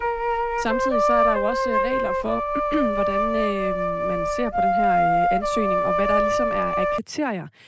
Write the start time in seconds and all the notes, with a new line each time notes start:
0.00 A#4
0.68 C5
0.90 D5
1.34 C5
2.27 D5
4.51 F5
5.41 D5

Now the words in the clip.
Samtidig så er der jo også øh, regler for, hvordan øh, man ser på den her øh, ansøgning, og hvad der ligesom er, er kriterier